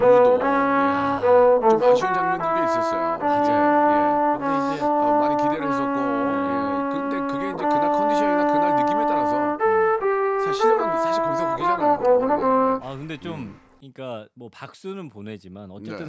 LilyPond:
\new Staff \with { instrumentName = "trombone" } { \time 4/4 \tempo 4 = 150 b4 cis'2 b4 | a8 b8 fis'4 e'2 | d'2. cis'4 | d'2 cis'2~ |
cis'2. d'4~ | d'1 | a'4 g'4. a'8 e'4~ | e'4 f'8 d'8 b8 c'16 d'16 c'4 | }